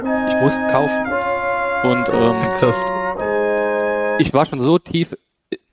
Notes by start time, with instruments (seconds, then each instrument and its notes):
0.00 tuba C4, trombone D#4, horn D#5, trumpet G#5
1.04 tuba C#4, horn C#5, trumpet F5
1.11 trombone F4
2.09 tuba F#3, trombone F#4, trumpet A#5
2.62 trombone F4
3.16 tuba G#3, trombone D#4, horn C5, trumpet G#5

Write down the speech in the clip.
ich muss kaufen. Und ähm, Krass. ich war schon so tief